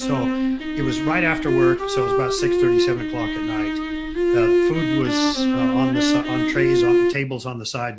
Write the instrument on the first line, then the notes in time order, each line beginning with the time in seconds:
viola
0.00 C4
0.60 D#4
1.47 F4
1.78 G4
2.38 F4
2.96 D#4
4.15 F4
4.73 D#4
5.05 D4
5.34 C4
5.93 D4
6.23 D#4
6.54 F4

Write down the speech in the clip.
So it was right after work. So it was about six thirty, seven o'clock at night. Uh, food was uh, on the on trays on tables on the side.